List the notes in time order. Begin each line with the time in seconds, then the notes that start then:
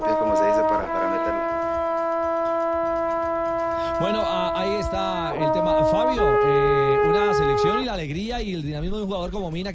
0.00 D#4
0.83 E4
5.38 D#4
6.16 G#4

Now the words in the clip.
pies, como se dice, para, para meterla. Bueno, ah, ahí está el tema. Fabio, eh, una selección y la alegría y el dinamismo de un jugador como Mina